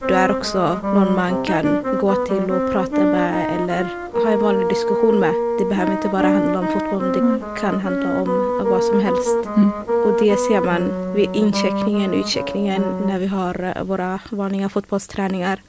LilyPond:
\new Staff \with { instrumentName = "bassoon" } { \time 4/4 \tempo 4 = 146 c'4 gis4 g4 c8 dis'8 | d'8 c'8 b8 g8 c'4 d'4 | dis'4 f'4 ais2~ | ais2 dis'4 d'4 |
dis'4 c'4 gis4 cis'4 | b4 ais4 b8 ais8 gis4 | ais4 b4 fis2 | g4 gis4 cis4 fis4 | }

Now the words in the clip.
Du är också någon man kan gå till och prata med eller ha en vanlig diskussion med. Det behöver inte bara handla om fotboll, det mm. kan handla om vad som helst. Mm. Och det ser man vid incheckningen, utcheckningen när vi har våra vanliga fotbollsträningar.